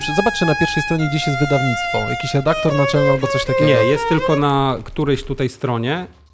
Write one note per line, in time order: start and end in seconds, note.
0.00 0.98 G#5
0.98 2.45 F5
2.46 2.69 D#5
2.69 2.94 C#5
2.94 3.18 C5
3.21 3.45 C#5
3.46 3.94 C5
3.94 4.18 A#4
4.18 4.28 C5
4.28 4.40 C#5